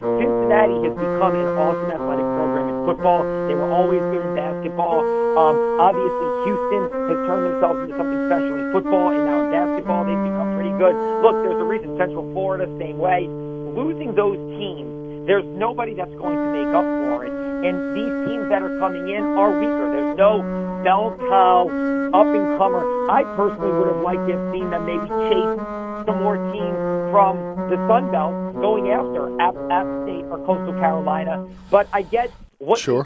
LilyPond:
\new Staff \with { instrumentName = "bassoon" } { \time 4/4 \tempo 4 = 61 ais,4 f4 c4 f4~ | f4 ais4 b4 c'4 | cis'4 d'4 g4 a4 | d1~ |
d8 d'4 cis'2 d'8~ | d'8 fis4 b8 cis'8 d'8 b8 gis8 | e8 fis8 gis8 a8 gis8 fis8 f4 | fis4 b,4 cis4 fis4 | }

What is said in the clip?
Cincinnati has become an awesome athletic program in football. They were always good in basketball. Um, obviously, Houston has turned themselves into something special in football, and now in basketball, they've become pretty good. Look, there's a reason Central Florida, same way. Losing those teams, there's nobody that's going to make up for it. And these teams that are coming in are weaker. There's no bell cow up and comer. I personally would have liked to have seen them maybe chase some more teams from the Sun Belt going after App, App State or Coastal Carolina. But I get what Sure.